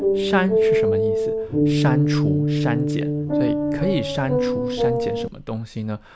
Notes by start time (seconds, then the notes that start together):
0.00 G3
0.48 A3
1.52 D3
3.29 D4
3.77 C#4
4.28 B3
4.77 A#3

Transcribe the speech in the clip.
删是什么意思？删除、删减，所以可以删除、删减什么东西呢？